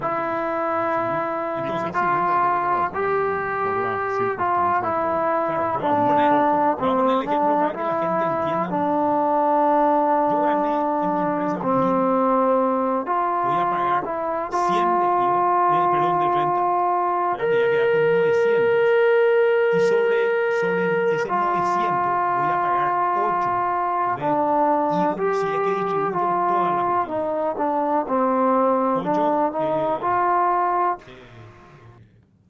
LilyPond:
\new Staff \with { instrumentName = "trombone" } { \time 4/4 \tempo 4 = 62 e'2 f'4 g'4~ | g'8 f'8 e'4 d'4 c'8 d'8 | e'4 d'2. | c'4. f'4 e'8 f'4~ |
f'2 ais'2~ | ais'2 f'2~ | f'4 d'4 g'4 f'4 | dis'8 d'8 c'4 d'8 dis'8 f'4 | }